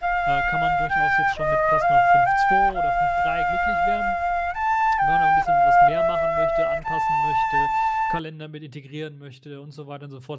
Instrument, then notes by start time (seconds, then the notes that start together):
flute
0.01 F5
0.89 G5
1.36 D#5
1.81 F5
2.25 G5
2.74 F5
4.54 A5
4.98 G5
5.45 F5
5.89 E5
6.83 A5